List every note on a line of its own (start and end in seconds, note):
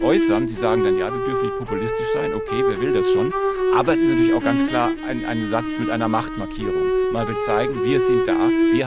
0.00 0.53 E4
0.56 1.08 F#4
1.08 1.63 G4
1.67 2.47 A4
2.47 2.74 G4
2.76 3.30 F#4
3.30 3.55 G4
3.55 3.82 F#4
3.86 4.40 E4
4.40 4.67 C#4
4.67 4.81 D#4
4.82 4.96 E4
4.96 6.59 D#4
6.59 7.14 F#4
7.17 7.72 G#4
7.74 8.27 F#4
8.27 8.81 E4